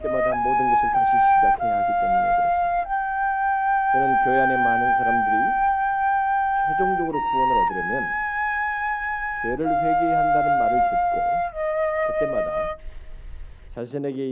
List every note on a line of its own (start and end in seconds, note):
0.00 0.31 D#5
0.31 0.94 G#5
0.94 1.57 G5
1.58 2.84 F5
2.84 7.11 G5
7.12 7.69 A#5
7.69 9.59 G#5
9.63 11.51 F5
11.51 12.78 D#5